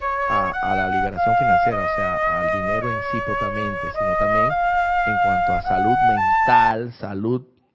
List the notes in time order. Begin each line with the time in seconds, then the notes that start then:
0.00 C#5
0.52 F#5
1.16 F5
1.71 D#5
2.81 C#5
3.94 D#5
4.49 F5
5.63 F#5
6.17 A5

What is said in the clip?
a, a, la liberación financiera, o sea, al dinero en sí propiamente, sino también en cuanto a salud mental, salud